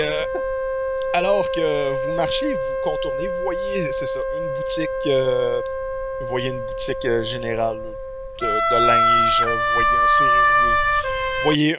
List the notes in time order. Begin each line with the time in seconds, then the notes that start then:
0.00 C5
8.40 E5
9.45 D5
11.03 C5